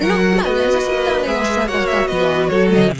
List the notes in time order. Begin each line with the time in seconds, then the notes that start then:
0.00 F#3 F#4 A#4 F#5
0.43 B3 B4 D#5
0.83 A#3
1.26 G#3 G#4 E5
1.66 A#3 F#4 C#5 F#5
1.86 E5
2.07 B3 B4 D#5
2.48 F#3 A4 C#5
2.71 D#5